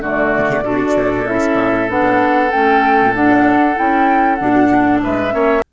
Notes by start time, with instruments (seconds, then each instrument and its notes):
0.00 bassoon D3, clarinet A3, oboe F#4, flute D5
0.63 bassoon D4, clarinet F#4, oboe A4
1.25 bassoon C#4, clarinet E4, flute E5
1.88 bassoon B3, clarinet D4, flute F#5
2.51 bassoon A3, clarinet C#4, flute G5
3.13 bassoon D4, clarinet D4, flute F#5
3.75 bassoon C#4, clarinet E4, flute G5
4.35 clarinet D4, bassoon D4, flute F#5
5.02 bassoon G#3, oboe B4, flute E5
5.30 bassoon A#3, clarinet C#4, oboe C#5